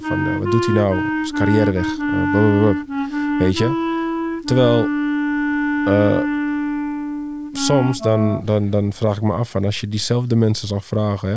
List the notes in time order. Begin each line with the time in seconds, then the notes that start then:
0.00 D#4
0.42 F4
0.87 D#4
1.29 D4
1.73 D#4
1.96 D4
2.85 C#4
3.08 D4
3.53 E4
4.43 D4
7.52 C#4
7.97 A3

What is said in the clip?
Van, eh, wat doet hij nou? Zijn carrière weg. Eh, weet je? Terwijl... soms dan, dan, dan vraag ik me af van als je diezelfde mensen zou vragen,